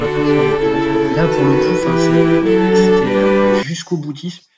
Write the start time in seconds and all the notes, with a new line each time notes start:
0.00 D3 D4 F#4 A4
0.27 G4
0.58 C#3 E4 A4
1.21 D#3 F#4 B4
1.81 E3 E4 G4
2.42 F#3 A4
2.71 D4
3.04 G3 G4 B4
3.46 F#4